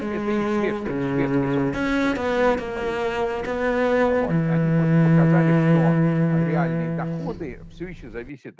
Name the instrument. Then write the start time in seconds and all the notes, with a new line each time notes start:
cello
0.00 G#3
0.88 C#3
1.73 C#4
2.15 B3
2.58 A#3
3.45 B3
4.28 E3